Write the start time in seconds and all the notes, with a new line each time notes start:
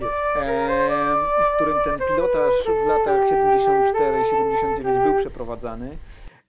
0.00 D5
0.46 A#4
0.68 C5
0.88 D5
1.99 C5
2.19 B4
2.64 A4
3.06 G4
3.93 A4
4.83 G4